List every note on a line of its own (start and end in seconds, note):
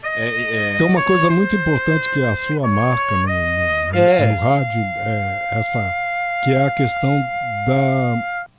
0.02 0.96 D#5
0.96 1.29 C#5
1.29 2.59 C5
2.63 3.26 C#5
3.26 3.91 D#5
3.92 8.46 F5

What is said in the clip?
é, é, Tem uma coisa muito importante que é a sua marca no, no, no- É. no rádio, é essa, que é a questão da,